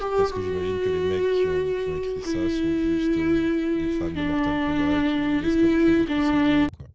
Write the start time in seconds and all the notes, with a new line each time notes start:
0.00 G4
0.31 F#4
2.24 E4
4.15 D4
5.42 E4
6.08 D4